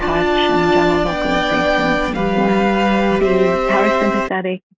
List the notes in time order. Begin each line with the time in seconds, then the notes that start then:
0.00 D4 F4 D5 A5
1.05 B3 D4 G5
2.14 G3 G4 B4 F5
3.20 C4 C5 E5